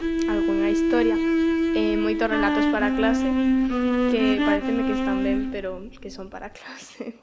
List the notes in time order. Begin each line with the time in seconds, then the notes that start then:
0.00 E4
2.30 D4
2.78 C4
3.70 B3
4.17 C4
4.37 D4
4.59 C4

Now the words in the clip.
algunha historia e eh, moitos relatos para clase que pareceme que están ben, pero que son para clase.